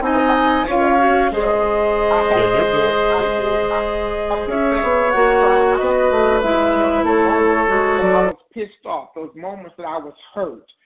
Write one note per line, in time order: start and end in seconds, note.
0.00 0.64 C4
0.00 0.65 D#4
0.00 0.66 D#5
0.00 0.67 G#5
0.66 1.31 C#4
0.66 0.98 F4
0.66 1.30 C#5
0.66 1.32 F5
0.98 1.30 F#4
1.31 4.46 G#3
1.31 5.13 G#4
1.31 4.50 C5
1.31 4.48 D#5
4.46 4.78 C#4
4.46 5.77 C#5
4.46 5.10 E5
4.82 5.14 B3
5.10 5.78 A#3
5.10 6.41 F#4
5.10 5.74 F#5
5.75 6.10 B3
5.75 7.04 B4
5.75 6.39 D#5
6.10 6.42 A3
6.41 7.02 G#3
6.41 7.67 E4
6.41 7.05 E5
7.02 7.66 A3
7.02 8.32 A4
7.02 7.99 C#5
7.67 8.01 G#3
7.67 8.31 F#4
7.99 8.32 F#3
7.99 8.31 D5